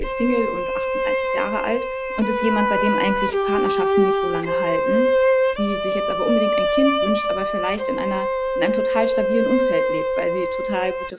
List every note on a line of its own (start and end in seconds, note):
0.02 2.21 C5
2.21 3.32 B4
3.32 4.43 G4
4.45 5.55 C5
5.55 7.77 D5
7.78 11.10 C5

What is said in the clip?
ist Single und 38 Jahre alt und ist jemand, bei dem eigentlich Partnerschaften nicht so lange halten, die sich jetzt aber unbedingt ein Kind wünscht, aber vielleicht in einer, in einem total stabilen Umfeld lebt, weil sie total gute